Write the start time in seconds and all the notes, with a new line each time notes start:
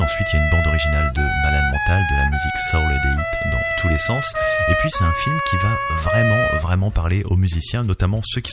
0.00 E5
1.15 F#5
1.73 G#5
2.31 F#5
3.17 E5
4.33 D#5
4.92 C#5
6.03 D#5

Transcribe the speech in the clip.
Ensuite, il y a une bande originale de Malade Mental, de la musique soul et des hits dans tous les sens. Et puis, c'est un film qui va vraiment, vraiment parler aux musiciens, notamment ceux qui